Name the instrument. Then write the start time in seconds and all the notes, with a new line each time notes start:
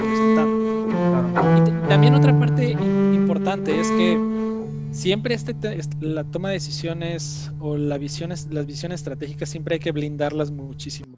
double bass
0.00 A3
0.91 F3
1.41 E3
1.85 D3
2.77 G3
3.71 A3
4.62 D3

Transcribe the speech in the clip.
presentando. ¿no? Claro, Y, también otra parte im- importante es que siempre este, te- est- la toma de decisiones o la visiones, las visiones estratégicas siempre hay que blindarlas muchísimo